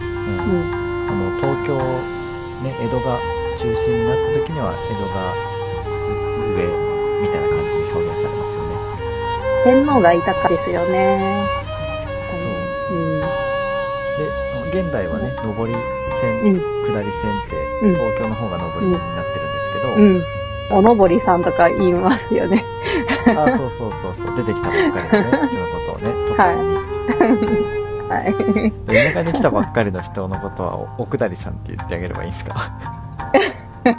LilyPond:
\new Staff \with { instrumentName = "violin" } { \time 4/4 \tempo 4 = 67 f'2. ais'4 | a'4 ais'4. gis'4.~ | gis'2 ais'8 c''8 cis''4 | c''8 cis''8 dis''8 cis''2~ cis''8~ |
cis''4. c''4 gis'8 ais'8 c''8~ | c''8 cis''2. c''8~ | c''8 ais'2~ ais'8 f'4 | ais'4 gis'8 g'8 gis'4. g'8 | }